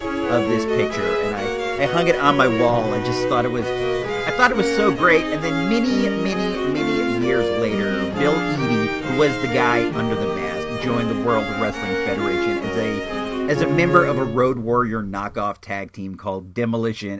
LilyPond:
<<
  \new Staff \with { instrumentName = "violin" } { \time 4/4 \tempo 4 = 133 cis''4. dis''8 e''4 fis''8 f''8 | dis''4 cis''4 b'2 | dis''4 f''4 fis''4 dis''4 | f''4 dis''2 f''4 |
d''4 dis''4 f''4 g''4 | f''2 dis''2~ | dis''4 f''4 fis''4 f''4 | dis''2 cis''2 | }
  \new Staff \with { instrumentName = "viola" } { \time 4/4 gis'4 a'4 b'4 cis''4~ | cis''8 b'4 ais'8 fis'2 | b'2 ais'4 gis'4~ | gis'4 ais'4 gis'8 fis'8 f'4~ |
f'4 ais'4 gis'4 g'4 | c''4 ais'8 f'8 g'2 | gis'2 ais'4 f'4 | ais'4 gis'8 fis'8 f'2 | }
  \new Staff \with { instrumentName = "viola" } { \time 4/4 e'4. fis'8 gis'4 fis'4~ | fis'4. e'8 dis'2 | fis'4 gis'4 cis'4 dis'4 | cis'2 c'2 |
ais4. c'8 d'4 dis'4~ | dis'4 d'4 ais2 | c'4 cis'2.~ | cis'4 c'4 gis2 | }
  \new Staff \with { instrumentName = "double bass" } { \time 4/4 cis'8 b8 a4 gis4 ais4 | b4 fis4 b,2 | b8 ais8 gis4 ais4 c'4 | cis'4 g4 gis4 a4 |
ais4 g4 f4 dis4 | gis4 ais4 dis2 | gis4 cis'8 c'8 ais4 gis4 | fis4 gis4 cis2 | }
>>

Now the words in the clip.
of this picture and I I hung it on my wall. I just thought it was I thought it was so great. And then many, many, many years later, Bill Eadie, who was the guy under the mask, joined the World Wrestling Federation as a as a member of a Road Warrior knockoff tag team called Demolition.